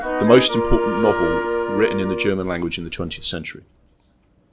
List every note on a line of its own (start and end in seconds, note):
0.00 0.48 B3
0.00 0.48 D#4
0.00 0.23 F#4
0.00 0.48 D#5
0.25 0.47 G#4
0.47 2.34 A#3
0.47 2.34 F4
0.47 2.33 A#4
0.47 2.34 D5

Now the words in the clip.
the most important novel written in the German language in the 20th century.